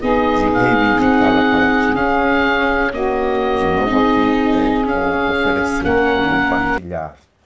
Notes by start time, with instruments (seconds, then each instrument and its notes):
0.00 tuba B3, viola D#4, saxophone G#4, oboe D#5
0.53 oboe F5
0.98 tuba C4, oboe F#5
1.95 tuba C#4, viola C#4, oboe F5
2.91 viola A#3, saxophone F#4, oboe D#5
3.86 tuba C4, viola D#4, saxophone G#4
4.85 viola C#4, tuba C#4, oboe F5
5.84 tuba A#3, saxophone A#4, oboe F#5